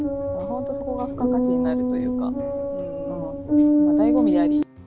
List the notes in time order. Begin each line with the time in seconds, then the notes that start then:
0.00 C#4
1.20 B3
2.31 C#4
3.48 D4